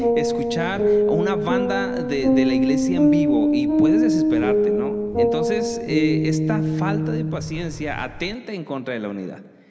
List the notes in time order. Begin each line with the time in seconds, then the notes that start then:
0.00 A#3
0.77 G#3
1.47 B3
2.23 C4
2.96 D4
3.68 D#4
4.41 G#3
5.14 A#3
5.87 D#3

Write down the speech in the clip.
escuchar una banda de, la iglesia en vivo y puedes desesperarte, ¿no? Entonces, eh, esta falta de paciencia atenta en contra de la unidad